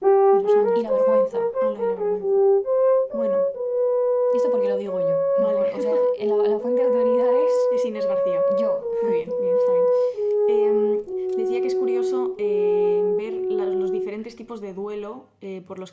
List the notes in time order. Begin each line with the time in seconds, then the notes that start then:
0.02 G4
0.44 G#4
0.63 A#4
0.87 C5
1.32 A#4
1.53 C5
1.78 A#4
1.97 G#4
2.20 G4
2.64 C5
3.09 C#5
3.54 B4
4.85 C#5
5.74 B4
6.17 G#4
6.60 B4
7.92 C#5
8.81 A#4
9.27 B4
10.14 G#4
11.06 F#4
12.36 G#4
13.25 F#4